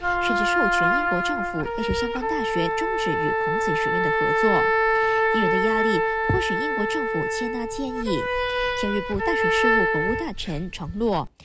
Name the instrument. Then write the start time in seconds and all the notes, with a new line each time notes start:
oboe
0.00 F4
1.64 A#4
2.20 A4
8.05 B4
9.18 A4